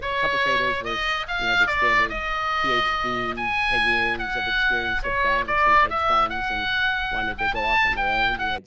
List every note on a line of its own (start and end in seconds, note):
0.01 0.84 C#5
0.84 1.26 D#5
1.28 1.66 F5
1.66 2.08 D5
2.09 3.35 D#5
3.37 4.18 G#5
4.18 5.02 F#5
5.02 5.44 C#5
5.47 5.89 D5
5.89 6.29 E5
6.29 7.34 F#5
7.38 7.54 G5
7.54 7.96 A5
7.96 8.38 G5
8.38 8.58 F#5